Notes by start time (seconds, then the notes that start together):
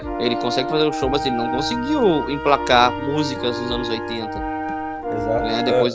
0.00 D4 F4 A#4 F5
0.86 D#4 G5
1.69 A#5
2.53 D4 F4
2.92 D#4
3.35 F4 G#5
4.18 D#4 G5
5.02 A#3 D4 F5
5.43 G#4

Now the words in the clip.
Ele consegue fazer o show, mas ele não conseguiu emplacar músicas dos anos 80, Exato. né? Depois